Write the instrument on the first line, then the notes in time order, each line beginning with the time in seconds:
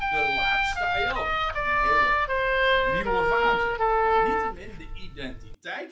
oboe
0.00 G5
0.76 F5
1.14 D#5
1.54 D5
2.28 C5
3.04 A#4
3.78 A4